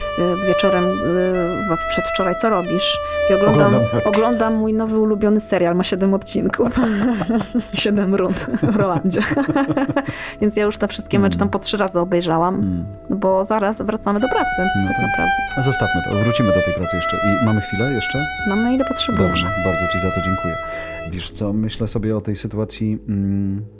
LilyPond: \new Staff \with { instrumentName = "violin" } { \time 4/4 \tempo 4 = 91 d''2 e''2 | d''2. e''4~ | e''1~ | e''1~ |
e''1~ | e''4. fis''4 g''4 fis''8~ | fis''8 d''4 e''4 fis''4.~ | fis''8 e''2.~ e''8 | }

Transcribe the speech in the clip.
y, wieczorem, y, chyba przedwczoraj, co robisz? I oglądam, oglądam, oglądam mój nowy ulubiony serial, ma siedem odcinków. siedem rund w Rolandzie. Więc ja już te wszystkie mecze tam po trzy razy obejrzałam, mm. bo zaraz wracamy do pracy, no tak, tak, naprawdę. A zostawmy to, wrócimy do tej pracy jeszcze. I mamy chwilę jeszcze? Mamy ile potrzebujemy. Dobrze, bardzo Ci za to dziękuję. Wiesz co, myślę sobie o tej sytuacji mm,